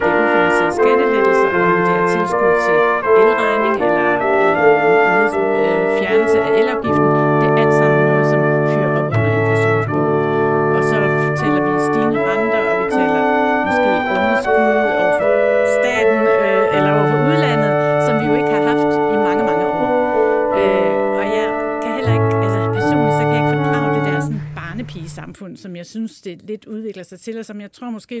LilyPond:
<<
  \new Staff \with { instrumentName = "trumpet" } { \time 4/4 \tempo 4 = 79 ais'4 c''2 d''4 | c''4 d''8 e''8 f''4 e''4~ | e''4 d''2. | e''4 d''2. |
e''4 fis''4 g''4 fis''4 | e''2 fis''2~ | fis''2. e''4~ | e''2 fis''2 | }
  \new Staff \with { instrumentName = "horn" } { \time 4/4 f'4. g'8 a'4 ais'4 | a'8 dis''16 g'16 f'8 g'8 a'4 ais'4 | a'4 fis'2. | a'4 fis'2 a'4~ |
a'2 b'8 cis''8 d''4~ | d''4 cis''4 d''8 cis''8 d''4 | a'2 b'2 | a'1 | }
  \new Staff \with { instrumentName = "trombone" } { \time 4/4 d'4 c'4 f'2 | e'4 d'2. | cis'4 a2. | cis'4 a2 fis'4 |
e'4 d'4. e'8 fis'8 d'8 | b'4 a'2. | d'1~ | d'4 cis'4 d'4 cis'4 | }
  \new Staff \with { instrumentName = "tuba" } { \time 4/4 ais4 a4 f4 ais4 | a4 ais4 a4 g4 | a4 d2. | a,4 d2 d'4 |
cis'4 c'4 b4 a4 | gis4 a4 d2 | d'4. cis'8 b8 a8 g4 | a4 a,4 d2 | }
>>